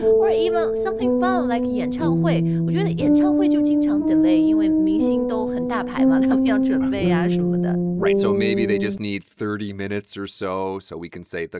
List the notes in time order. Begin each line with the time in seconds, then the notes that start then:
0.00 A3
0.99 B3
1.99 E3
2.99 D4
4.00 D#4
4.98 B3
5.96 C4
7.00 F3
7.99 G3